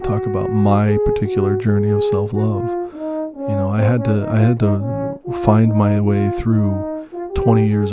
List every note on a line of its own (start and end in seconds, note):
0.00 0.83 F#4
0.85 1.23 G#4
1.23 1.65 F#4
1.67 2.29 G#4
2.33 2.50 F#4
2.50 2.91 F4
2.92 3.33 D#4
3.33 3.74 C#4
3.75 3.96 C4
3.96 4.16 C#4
4.17 4.35 D#4
4.35 4.56 F4
4.59 4.77 D#4
4.77 5.19 C#4
5.24 5.61 F4
5.61 6.03 D#4
6.03 6.45 F4
6.45 7.08 D#4
7.11 7.29 F4
7.29 7.70 G4
7.70 7.90 G#4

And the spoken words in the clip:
talk about my particular journey of self love. You know, I had to I had to find my way through 20 years